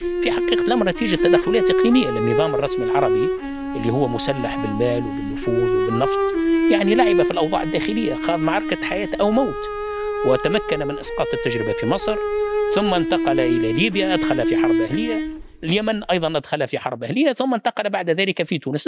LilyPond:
\new Staff \with { instrumentName = "viola" } { \time 4/4 \tempo 4 = 125 f'2 dis'8 f'8 fis'4 | gis'4. fis'4. cis'4~ | cis'2.~ cis'16 fis'8.~ | fis'16 g'4 e'4 f'4 dis'8.~ |
dis'2.~ dis'16 gis'8.~ | gis'2. ais'4~ | ais'4 gis'2 e'4~ | e'4 dis'4 e'4 dis'4 | }